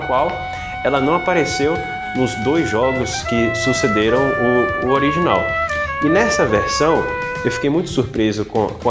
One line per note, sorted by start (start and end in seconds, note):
0.00 2.82 F#5
2.82 3.02 E5
3.02 3.12 F#5
3.12 3.22 G5
3.24 4.05 E5
4.07 4.86 D5
4.86 5.27 C#5
5.28 5.68 E5
5.68 5.87 D5
5.87 6.07 C#5
6.07 6.48 D5
6.48 6.88 C#5
6.88 7.69 B4